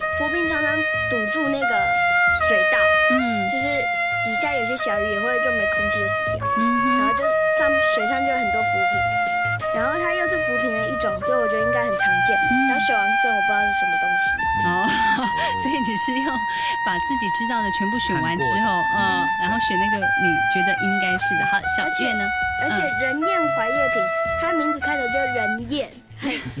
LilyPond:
\new Staff \with { instrumentName = "trumpet" } { \time 4/4 \tempo 4 = 75 dis''2 f''4 dis''4 | f''2 dis''2 | cis''4 dis''4 f''2 | dis''2 d''4 g''4~ |
g''2 a''4 ais''4~ | ais''2. a''4~ | a''4 g''4 fis''8 g''8 fis''4~ | fis''4 e''2 fis''4 | }